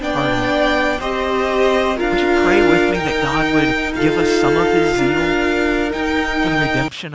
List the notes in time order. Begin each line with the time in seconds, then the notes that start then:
0.00 B3 D4 D5 G5
0.99 C4 G4 C5 D#5
1.97 D4 F4 A#4 F5
2.94 D#4 G5
3.95 F4 A4 F5
4.96 D4 A#4
5.91 D#4 G5